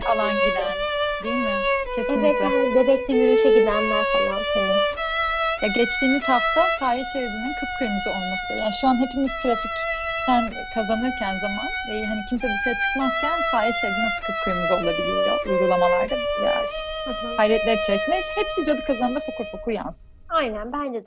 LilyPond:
\new Staff \with { instrumentName = "violin" } { \time 4/4 \tempo 4 = 97 cis''4 d''4 cis''4 b'4~ | b'4 a'4 cis''4 d''4 | e''4 fis''4 e''4 fis''4~ | fis''2. e''4~ |
e''4 fis''2. | g''4 e''4 f''4 e''4 | d''4 c''4 d''4 dis''4~ | dis''1 | }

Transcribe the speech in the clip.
falan giden değil mi? Kesinlikle. Evet yani bebekte yürüyüşe gidenler falan hani ya geçtiğimiz hafta sahil şeridinin kıpkırmızı olması. Yani şu an hepimiz trafikten kazanırken zaman ve hani kimse dışarı çıkmazken sahil şeridi nasıl kıpkırmızı olabiliyor uygulamalarda ya hı hı. hayretler içerisinde. Hepsi cadı kazanında fokur fokur yansın. Aynen bence